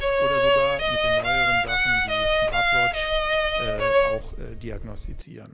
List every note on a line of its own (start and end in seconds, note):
0.00 0.79 C#5
0.79 1.21 D#5
1.24 1.66 F5
1.67 2.08 F#5
2.08 2.50 D#5
2.52 2.93 F5
2.93 3.78 D#5
3.78 4.21 C#5